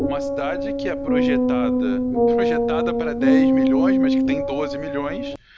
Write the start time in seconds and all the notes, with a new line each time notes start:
0.00 C#4
1.07 B3
2.14 A#3
3.20 C4
4.27 C#4